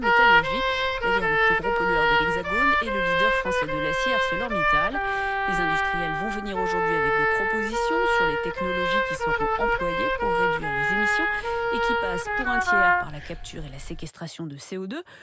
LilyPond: \new Staff \with { instrumentName = "oboe" } { \time 4/4 \tempo 4 = 147 ais'4 c''4. ais'8 a'4 | ais'2 d''4 c''4~ | c''8 b'8 c''2 d''4 | g'1 |
a'2. ais'4~ | ais'4 c''4. ais'8 a'8 ais'8 | c''4 ais'4 gis'2 | ais'2 gis'8 fis'8 f'4 | }